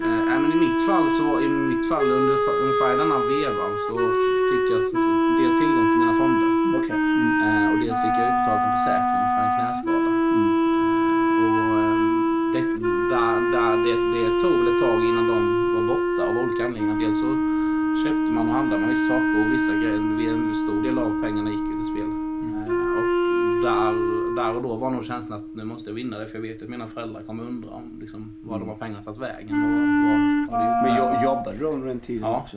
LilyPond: \new Staff \with { instrumentName = "clarinet" } { \time 4/4 \tempo 4 = 61 e'2 gis'2 | fis'4 e'2 dis'4 | b2 e'2~ | e'4 f'2.~ |
f'4 dis'2.~ | dis'2. f'4~ | f'4 dis'2.~ | dis'2 d'4 ais4 | }